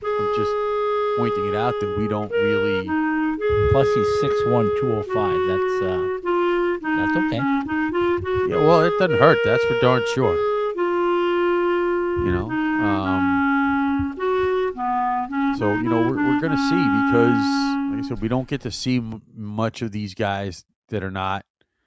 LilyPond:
\new Staff \with { instrumentName = "clarinet" } { \time 4/4 \tempo 4 = 106 gis'1 | ais'4 dis'4 gis'2~ | gis'4 fis'2 f'4 | dis'4 cis'8 dis'8 f'8 fis'8 gis'4 |
ais'2 gis'4 f'4~ | f'2 dis'4 cis'4~ | cis'4 fis'4 b4 cis'8 dis'8 | e'8 d'8 cis'2. | }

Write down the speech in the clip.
I'm just pointing it out that we don't really. Plus, he's six one two zero five. That's uh, that's okay. Yeah, well, it doesn't hurt. That's for darn sure. You know, um, so you know we're we're gonna see because, like I said, we don't get to see m- much of these guys that are not